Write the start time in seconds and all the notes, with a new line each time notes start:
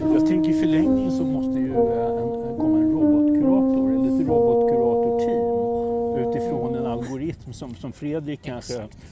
0.00 D#4
0.84 C4
1.73 A#3
2.58 D#4
2.99 D4
3.41 C4
4.27 A#3